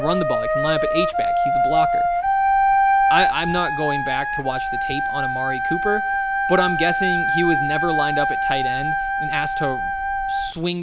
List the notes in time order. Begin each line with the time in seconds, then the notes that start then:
0.00 D#5
1.12 F5
2.21 G5
3.32 G#5
4.43 G5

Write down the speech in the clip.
run the ball. He can line up at H back. He's a blocker. I, I'm not going back to watch the tape on Amari Cooper, but I'm guessing he was never lined up at tight end and asked to swing